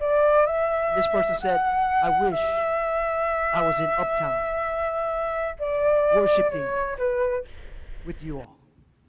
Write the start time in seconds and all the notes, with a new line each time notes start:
0.00 D5
0.46 E5
1.40 F#5
2.30 E5
5.58 D5
6.50 C#5
6.98 B4